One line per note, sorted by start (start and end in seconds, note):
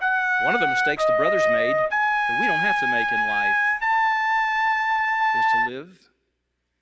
0.00 0.95 F#5
0.97 1.90 D#5
1.90 3.80 G#5
3.80 5.69 A5